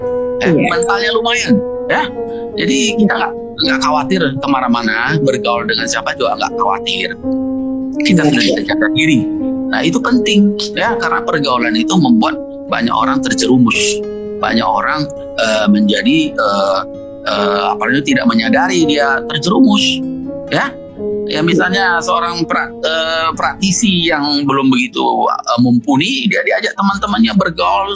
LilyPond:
\new Staff \with { instrumentName = "tuba" } { \time 4/4 \tempo 4 = 83 b4 ais4 b4 ais8 gis8 | ais4 c'4 cis'4 gis4 | cis'4 ais4 c'4 d'4 | dis'4 c'4 gis4 ais4 |
dis'4 cis'4 c'4 gis4 | cis'1 | gis4 cis'8 c'8 ais4 c'4 | cis'4 gis4 ais2 | }